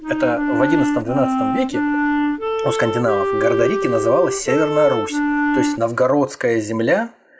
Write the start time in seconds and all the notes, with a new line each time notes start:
0.00 D#4
0.34 D4
1.04 C4
1.70 D4
2.38 A4
3.04 G4
4.45 A4
5.09 D4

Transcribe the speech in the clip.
Это в 11-12 веке у скандинавов Гардарики называлась Северная Русь. То есть новгородская земля,